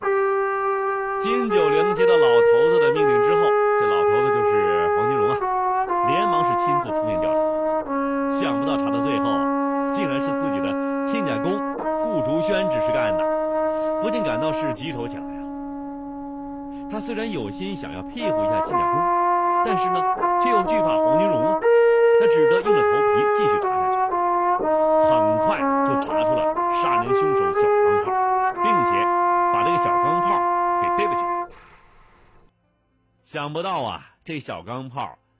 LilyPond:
\new Staff \with { instrumentName = "trombone" } { \time 4/4 \tempo 4 = 61 g'4. gis'8 ais'4 gis'4~ | gis'4. fis'8 f'4 dis'4 | cis'1 | dis'2. cis'4~ |
cis'2~ cis'8 dis'8 f'4 | fis'8 f'8 dis'4 ais'4 gis'4 | fis'8 f'8 dis'4 cis'8 dis'8 f'8 g'8 | gis'8 fis'8 f'2. | }